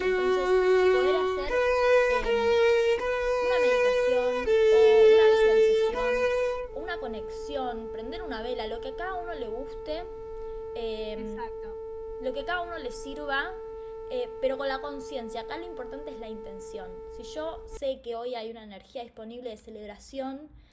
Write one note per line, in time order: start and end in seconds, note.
0.00 1.47 F#4
1.48 2.22 B4
2.24 2.98 A#4
2.99 4.45 B4
4.45 5.93 A4
5.93 6.67 B4
6.67 17.77 A4